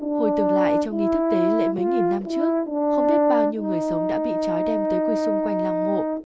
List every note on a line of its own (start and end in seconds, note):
0.00 0.90 D4
0.90 1.75 E4
1.75 2.19 F4
2.24 2.65 E4
2.65 3.54 D4
3.54 6.22 D#4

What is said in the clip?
hồi tưởng lại trong nghi thức tế lễ mấy nghìn năm trước, không biết bao nhiêu người sống đã bị trói đem tới quỳ xung quanh lăng mộ,